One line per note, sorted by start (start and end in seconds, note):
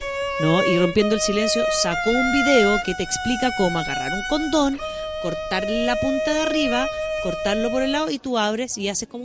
0.00 0.96 C#5
0.98 1.90 D#5
1.90 2.84 F5
2.84 4.74 F#5
4.78 8.09 D#5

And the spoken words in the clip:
¿No? Y rompiendo el silencio, sacó un video que te explica cómo agarrar un condón, cortar la punta de arriba, cortarlo por el lado y tú abres y haces como